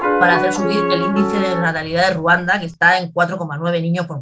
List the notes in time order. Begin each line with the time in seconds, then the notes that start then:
0.00 D4 F4 G#4 B4
0.28 F#4
0.55 F3 C#4 G#4 C#5
1.13 F#3 F#4 A4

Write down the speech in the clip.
para hacer subir el índice de natalidad de Ruanda, que está en 4,9 niños por